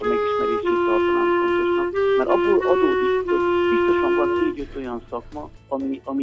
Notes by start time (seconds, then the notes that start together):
0.00 G#4
0.63 F4
1.92 G4
2.26 F4
2.58 F#4
3.24 F4